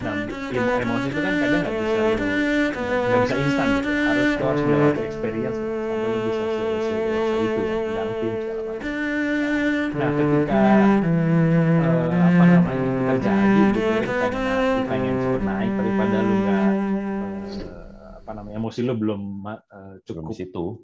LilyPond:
\new Staff \with { instrumentName = "cello" } { \time 4/4 \tempo 4 = 109 d'8 cis'8 b8 cis'8 d'4 a4 | d'4 b4 cis'4 d'4 | d4 a2.~ | a1 |
d'2 d4 g4 | e2 f4 c4 | g4 a8 b8 c'4 c4 | g1 | }